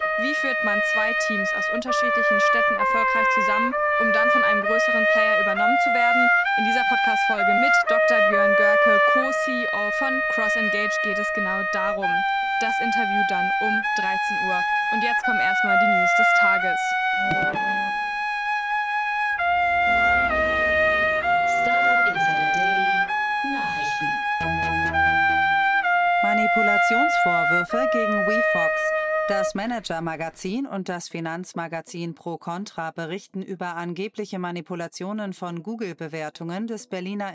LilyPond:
\new Staff \with { instrumentName = "trumpet" } { \time 4/4 \tempo 4 = 65 dis''2 d''4 c''4 | d''4 dis''4 f''4 g''4 | f''8 dis''8 d''4 dis''2~ | dis''4 g''2 gis''4~ |
gis''8 fis''8 f''4 fis''4 gis''4~ | gis''4 f''4 dis''4 f''4 | g''4 gis''2 g''4 | f''2 dis''2 | }